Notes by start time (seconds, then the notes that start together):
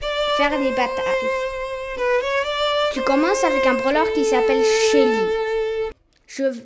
0.01 D5
0.49 C5
1.97 B4
2.21 C#5
2.44 D5
2.95 C5
3.93 A4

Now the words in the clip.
faire des batailles. Tu commences avec un brawler qui s'appelle Shelly. Je